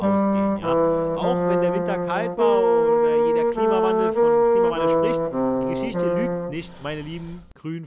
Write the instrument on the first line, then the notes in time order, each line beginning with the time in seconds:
bassoon
0.00 G3
0.61 E3
1.19 F3
2.36 A#3
3.54 A3
4.14 A#3
4.74 E3
5.30 C3
5.93 F3